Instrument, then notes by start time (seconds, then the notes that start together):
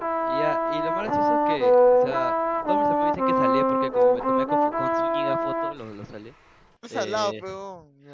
trombone
0.00 E4
1.09 D4
1.58 B3
2.12 E4
2.64 D4
3.17 C4
3.91 B3
4.23 C4
4.47 D4
4.71 E4